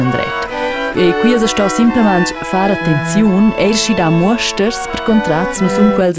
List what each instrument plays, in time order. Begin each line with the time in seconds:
0.00 cello A#3, trombone F#4, viola C#5, oboe F#5
0.27 trombone E4
0.46 cello B3, trombone D4, viola B4, oboe G5
0.70 cello C#4, trombone E4
0.93 cello D4, trombone F#4, viola A4, oboe F#5
1.40 cello D#4, viola B4, oboe E5
1.87 viola C5, oboe A5
2.07 viola B4
2.33 trombone E4, cello E4, oboe G#5
2.80 cello E3
3.23 cello A3, viola C#5, oboe A5
4.62 cello A#3, trombone F#4, oboe F#5
4.88 trombone E4
5.09 cello B3, trombone D4, viola B4
5.35 trombone C#4
5.55 cello G3, trombone B3, oboe E5